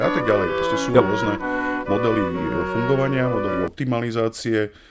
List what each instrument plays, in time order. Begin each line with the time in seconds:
0.00 bassoon B3, clarinet D4, oboe C#5, flute D5
0.22 clarinet F#4, oboe B4
0.45 bassoon E3, clarinet G4, flute C#5
0.69 clarinet C#4
0.92 bassoon F#3, clarinet F#4, oboe A#4
1.16 clarinet E4
1.38 bassoon B2, clarinet D4, oboe F#4, flute B4
1.84 bassoon B3, clarinet F#4, oboe B4, flute D5
2.33 bassoon F#3, oboe A#4, flute C#5
3.19 bassoon B3, flute D5
3.26 oboe B4
3.45 bassoon C#4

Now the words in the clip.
a tak ďalej. Proste sú jo. rôzne modely fungovania, modely optimalizácie,